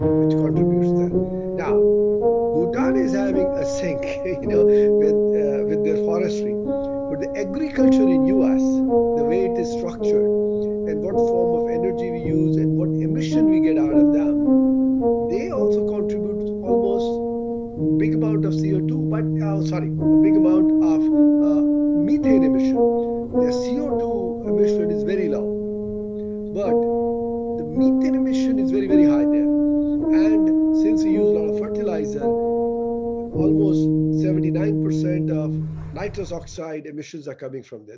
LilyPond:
\new Staff \with { instrumentName = "tuba" } { \time 4/4 \tempo 4 = 54 dis8 f8 fis8 gis8 ais8 c'8 cis'4 | gis2 cis'4 c'4 | ais4 gis4 ais4 dis4 | dis'8 d'8 c'8 ais8 gis4 ais4 |
dis2 dis'4 d'4 | c'8 ais8 b8 ais8 gis2 | ais4 c'4 d'4 dis'4 | gis4 ais4 dis2 | }